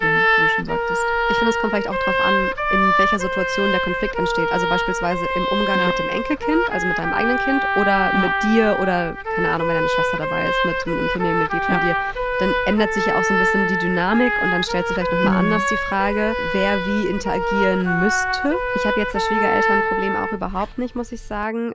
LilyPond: \new Staff \with { instrumentName = "oboe" } { \time 4/4 \tempo 4 = 94 a'4 ais'2 c''4 | d''4 c''4. ais'4. | c''2 ais'8 gis'8 g'4~ | g'2~ g'8 a'8 b'4 |
c''4 b'8 a'8 g'4 b'4 | a'2 gis'4 ais'8 b'8 | cis''4 b'2 ais'4 | fis'4 b'4 a'2 | }